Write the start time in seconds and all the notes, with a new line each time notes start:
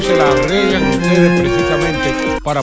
0.00 C4 D#4 G4 C5
0.25 A#3 D4
0.49 G#3 C4 G#4 F5
0.73 G3 A#4 G5
0.96 F3 F4 C5 G#5
1.44 A#3 C#5 G5
1.89 C4 D#4 C5
2.18 A#4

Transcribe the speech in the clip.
se la arreglan ustedes precisamente para